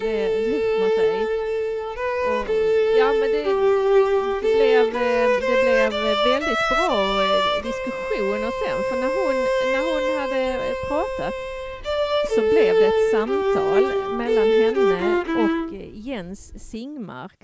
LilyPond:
\new Staff \with { instrumentName = "violin" } { \time 4/4 \tempo 4 = 122 a'1 | b'4 a'2 g'4~ | g'4 a'4 b'4 c''4 | d''4 e''4 d''4. c''8~ |
c''1~ | c''1 | d''4 a'2 g'4~ | g'4 a'4 g'8 f'8 e'4 | }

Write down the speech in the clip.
det, det får man säga. och ja, men det, det, blev, eh, det blev väldigt bra eh, diskussioner sen, för när hon, när hon hade pratat så blev det ett samtal mellan henne och Jens Singmark